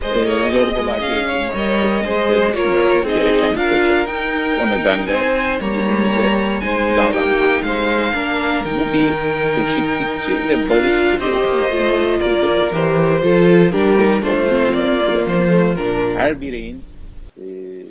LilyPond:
<<
  \new Staff \with { instrumentName = "violin" } { \time 4/4 \tempo 4 = 118 dis''2 f''4 dis''4~ | dis''4 cis''4 dis''4 f''4 | g''2 gis''4 ais''4~ | ais''4 gis''4 g''4 f''4~ |
f''4 g''2.~ | g''4 f''4 dis''2 | d''4 c''2 ais'4 | c''4 d''4 c''4 ais'4 | }
  \new Staff \with { instrumentName = "violin" } { \time 4/4 c''8 cis''8 dis''4. cis''4. | c''4 ais'4 gis'4 ais'4~ | ais'2 c''4 cis''4~ | cis''4 c''4 g'4 c''4 |
ais'1~ | ais'2 c''2 | ais'2 a'4 g'4 | f'1 | }
  \new Staff \with { instrumentName = "viola" } { \time 4/4 gis'2. ais'4 | gis'4 f'4 dis'4 f'4 | dis'2. ais4~ | ais4 dis'2. |
d'4 dis'2.~ | dis'4 f'4 g'4 f'4~ | f'4 g'4 f'4 d'8 dis'8 | d'8 c'4 ais4 a8 d'4 | }
  \new Staff \with { instrumentName = "cello" } { \time 4/4 gis8 ais8 c'8 gis8 cis'4 g4 | gis4 ais4 c'4 d'4 | dis'2 c'4 g4~ | g4 gis4 ais4 gis4 |
ais4 dis2. | dis'4 d'4 c'8 ais8 a4 | ais4 e4 f4 g4 | a4 ais4 f4 ais,4 | }
>>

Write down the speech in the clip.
E, zorbalığa göz yummak kesinlikle düşünmememiz gereken bir seçenek. O nedenle birbirimize kötü davranma hakkımız yok. Bu bir eşitlikçi ve barışçı bir okul iklimi oluşturduğunuz zaman, pozitif okul iklimi bu demek, her bireyin e,